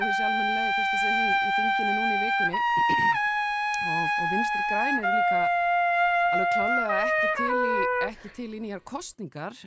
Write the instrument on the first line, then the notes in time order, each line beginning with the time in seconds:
trumpet
0.00 G5
2.51 A#5
3.13 G#5
5.02 F5
6.88 D#5
7.35 C#5
7.48 B4